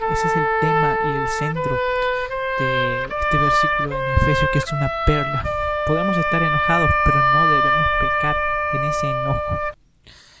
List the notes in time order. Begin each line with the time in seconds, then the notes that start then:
0.00 A4
1.55 B4
2.29 C5
3.09 D5
3.90 C5
4.66 E5
5.44 D5